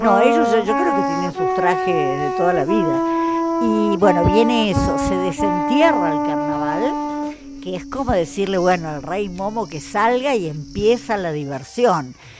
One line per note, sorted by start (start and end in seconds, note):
0.00 0.64 A#3
0.64 1.31 C#4
1.34 2.64 F#4
2.64 3.97 E4
3.99 4.66 D4
4.67 5.33 C#4
5.34 7.34 D4
7.34 11.32 C#4